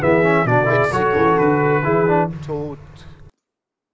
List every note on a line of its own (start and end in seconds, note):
0.00 0.45 E3
0.00 0.23 B3
0.00 0.46 G#4
0.00 0.46 E5
0.23 0.46 C#4
0.45 0.90 B2
0.45 0.65 D4
0.45 0.68 F#4
0.45 0.92 D5
0.65 0.88 E4
0.65 0.91 G#4
0.91 1.14 F#3
0.91 1.83 F#4
0.91 1.83 A4
0.91 1.38 C#5
1.15 1.38 E3
1.38 1.84 D3
1.38 2.29 B4
1.83 2.30 E3
1.83 2.06 E4
1.83 2.29 G#4
2.06 2.29 D4